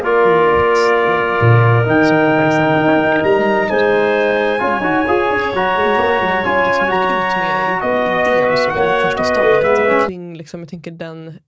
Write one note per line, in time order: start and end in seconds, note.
0.00 1.37 A#3
0.00 1.84 F4
0.00 3.68 A#4
0.00 1.87 D5
1.40 1.86 A#2
1.84 2.75 D#3
1.84 4.58 D#4
1.84 3.23 G5
2.75 3.21 D#4
3.23 3.69 G3
3.23 3.69 A#5
3.69 4.61 G#3
3.69 4.60 C5
3.69 5.52 G#5
4.58 4.80 C#4
4.58 4.81 F4
4.58 7.79 C#5
4.80 5.03 D#4
4.80 5.05 F#4
5.07 5.30 F4
5.07 5.53 G#4
5.30 5.53 C#4
5.53 5.75 F#3
5.53 6.44 F#4
5.53 6.44 A#5
5.75 5.98 G#3
5.99 6.21 A#3
6.21 6.44 F#3
6.44 6.89 C#4
6.44 6.87 F4
6.44 6.90 G#5
6.87 7.81 F#3
6.87 9.62 F#4
6.87 7.81 A#5
7.79 8.74 B3
7.79 8.25 D#5
7.79 8.49 D#5
8.27 8.73 B4
8.49 8.69 E5
8.69 9.15 F#5
8.75 9.16 A#3
8.75 9.19 C#5
9.16 9.39 B3
9.16 10.09 B4
9.16 9.62 D#5
9.41 9.61 A3
9.61 10.07 G#3
9.61 9.85 B3
9.61 10.08 E5
9.86 10.09 C#4